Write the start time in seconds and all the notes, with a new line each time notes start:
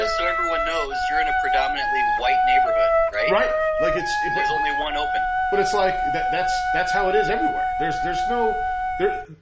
0.00 E5
0.88 F#5
1.75 G#5
2.22 F#5
2.65 E5
3.12 D#5
3.96 G#5
4.88 F#5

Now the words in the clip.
just so everyone knows, you're in a predominantly white neighborhood, right? right? Like it's it, There's only one open. But it's like that. That's that's how it is everywhere. There's there's no there.